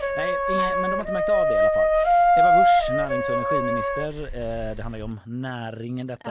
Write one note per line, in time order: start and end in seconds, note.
0.00 1.02 C#5
1.04 2.04 D#5
2.04 2.80 F5
2.80 3.06 D#5
3.07 4.09 C#5